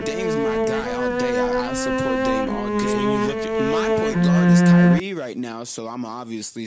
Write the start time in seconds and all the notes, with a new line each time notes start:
0.00 A3
0.83 B3
1.64 C4
2.47 G#3
3.29 A3
4.14 F3